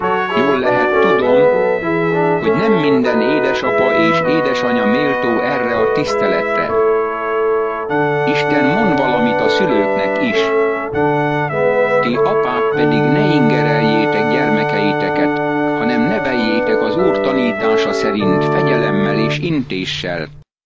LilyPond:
<<
  \new Staff \with { instrumentName = "trumpet" } { \time 4/4 \tempo 4 = 99 cis''4 d''4 e''2~ | e''4 b'4 e''4 dis''4~ | dis''2 e''4 cis''4~ | cis''4 fis''2. |
e''2 fis''4 e''4 | cis''4 fis''2.~ | fis''1 | e''2 d''2 | }
  \new Staff \with { instrumentName = "horn" } { \time 4/4 a'8 gis'8 fis'4 b'8 a'8 gis'4 | a'4 fis'4 b'2~ | b'2. a'4~ | a'2. b'4~ |
b'4 a'2 b'4 | a'1~ | a'2. b'4~ | b'4 a'8 g'8 fis'2 | }
  \new Staff \with { instrumentName = "trombone" } { \time 4/4 fis'8 e'8 d'8 cis'8 b4 e'8 d'8 | cis'4 dis'4 e'4 fis'4~ | fis'2 e'2~ | e'4 d'2.~ |
d'4 cis'4 d'4 b4 | e'4 d'2.~ | d'1~ | d'4 cis'4 a2 | }
  \new Staff \with { instrumentName = "tuba" } { \time 4/4 fis4 b8 a8 gis8 fis8 e4 | a2 gis8 e8 b4~ | b4. a8 gis4 a4~ | a4 d4 d'8 cis'8 b8 a8 |
g4 a4 d4 gis4 | a4 d2.~ | d4 d'4. cis'8 b8 a8 | g4 a4 d2 | }
>>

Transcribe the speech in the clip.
Jól lehet tudom, hogy nem minden édesapa és édesanya méltó erre a tiszteletre. Isten mond valamit a szülőknek is. Ti apák pedig ne ingereljétek gyermekeiteket, hanem neveljétek az Úr tanítása szerint fegyelemmel és intéssel.